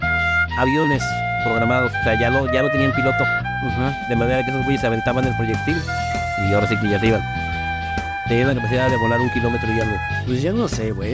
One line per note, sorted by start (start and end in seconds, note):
0.00 0.49 F5
0.50 0.98 A#5
0.99 1.92 F5
1.92 2.41 G5
2.45 2.92 D#5
2.92 3.41 F5
3.43 5.86 G5
5.86 6.83 F5
6.83 8.54 G5
8.56 8.78 G#5
8.78 9.25 A#5
9.25 10.23 G#5